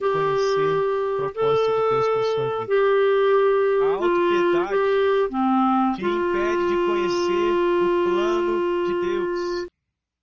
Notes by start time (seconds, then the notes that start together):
0.00 G4
1.35 A4
2.67 G4
3.98 F4
4.68 G4
5.29 C4
6.01 F4